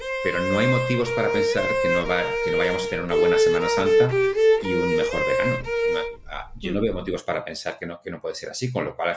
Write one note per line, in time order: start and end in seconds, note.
0.00 1.03 C5
1.04 1.56 A#4
1.56 2.03 C5
2.03 3.05 A#4
3.09 3.59 A4
3.59 3.84 A#4
3.84 4.09 A4
4.10 4.35 G4
4.35 4.60 A4
4.63 5.09 A#4
5.09 5.61 C5
5.64 6.15 A#4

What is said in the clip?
pero no hay motivos para pensar que no, va, que no vayamos a tener una buena Semana Santa y un mejor verano. Ah, yo no mm. veo motivos para pensar que no, que no puede ser así, con lo cual al